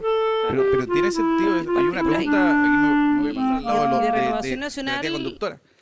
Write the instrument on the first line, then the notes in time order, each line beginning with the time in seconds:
clarinet
0.00 A4
0.55 G4
0.87 F4
1.12 E4
1.64 F4
1.95 E4
2.23 D4
3.32 C4
3.62 A#3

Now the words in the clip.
O sea, Pero, pero tiene sentido, partir- hay partir una pregunta, aquí me, me voy a Y- pasar al y- lado de, y los- de Renovación de la Nacional- tía conductora.